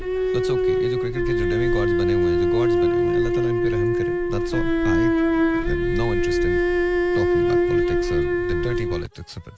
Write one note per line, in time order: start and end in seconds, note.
0.00 1.13 F#4
1.13 4.51 F4
4.51 5.64 E4
5.65 9.05 F4